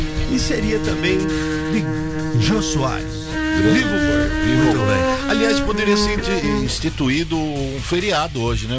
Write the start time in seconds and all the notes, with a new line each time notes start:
0.00 D#3
3.31 D#4
3.82 D4
4.28 D#4
4.76 C4
5.19 C#4
5.70 G#3
6.20 A#3
6.41 G#3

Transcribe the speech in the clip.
E seria também de Jô Soares. Grande. Vivo gordo. Vivo Muito gordo. bem. Aliás, poderia ser instituído um feriado hoje, né?